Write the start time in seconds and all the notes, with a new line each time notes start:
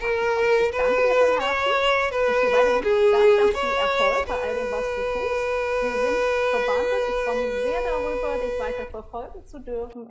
0.00 A#4
0.72 B4
1.40 C#5
2.11 B4
2.83 G#4
3.54 C#5
4.26 B4